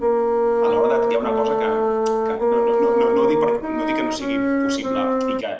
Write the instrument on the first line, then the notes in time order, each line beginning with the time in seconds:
bassoon
0.00 A#3
1.22 A3
2.38 A#3
3.61 D#4
4.19 C#4
4.82 C4